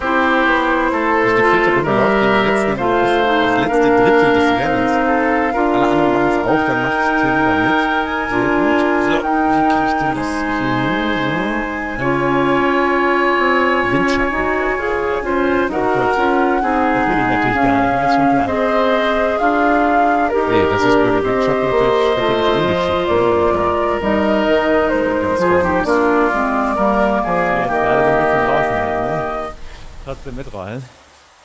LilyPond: <<
  \new Staff \with { instrumentName = "flute" } { \time 4/4 \tempo 4 = 65 c''2 e''4 f''4~ | f''2. g''4~ | g''8. gis''4~ gis''16 g''4 gis''4~ | gis''1~ |
gis''4 fis''2 f''4 | dis''4 f''4 ais'4 dis''4~ | dis''4 d''4 dis''4 c''4 | d''2 dis''2 | }
  \new Staff \with { instrumentName = "oboe" } { \time 4/4 g'4 a'4 ais'4 c''4 | ais'4. a'8 ais'2~ | ais'2. c''4~ | c''4 cis''2.~ |
cis''8 c''8 ais'4 gis'2 | c''4 f'4 ais'4 c''4~ | c''4. ais'2 gis'16 g'16 | f'4 ais'8 gis'8 g'2 | }
  \new Staff \with { instrumentName = "clarinet" } { \time 4/4 e'4. f'8 g'4 f'8 dis'8 | d'4 dis'4 f'4 dis'4~ | dis'4 f'4 dis'2~ | dis'4 f'2~ f'8 fis'8 |
gis'8 f'8 fis'8 f'8 dis'4 cis'4 | gis'2 g'2 | f'2 dis'4. f'16 dis'16 | d'8 c'8 ais2. | }
  \new Staff \with { instrumentName = "bassoon" } { \time 4/4 c'8 b8 a4 g4 a4 | ais4 c'4 d'4 dis'4~ | dis'4 d'4 dis'4 gis4~ | gis4 cis'4. c'8 cis'8 dis'8 |
f'8 cis'8 dis'8 cis'8 c'8 gis8 cis'4 | c'4 d'4 dis'8 d'8 c'8 ais8 | a8 f8 ais8 gis8 g8 dis8 gis8 f8 | ais8 gis8 g8 f8 dis2 | }
>>